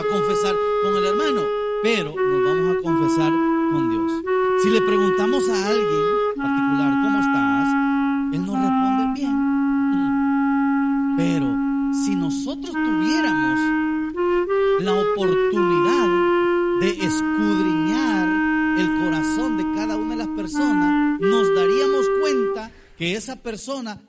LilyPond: \new Staff \with { instrumentName = "clarinet" } { \time 4/4 \tempo 4 = 85 gis'2. fis'4 | e'2 fis'2 | gis'4 cis'2. | c'4 cis'2.~ |
cis'2 dis'2 | f'8 g'8 gis'8 fis'8 f'2 | dis'1~ | dis'4 d'4 g'2 | }